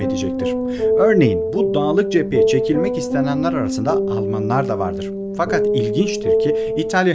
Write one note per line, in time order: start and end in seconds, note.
0.00 0.38 C4
0.38 0.77 B3
0.78 1.54 A3
1.54 2.32 G3
2.33 2.72 A3
2.73 3.10 B3
3.10 3.87 C4
3.87 5.43 G3
5.46 6.23 G#3
6.23 6.99 A3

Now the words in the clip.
edecektir. Örneğin bu dağlık cepheye çekilmek istenenler arasında Almanlar da vardır. Fakat ilginçtir ki İtalya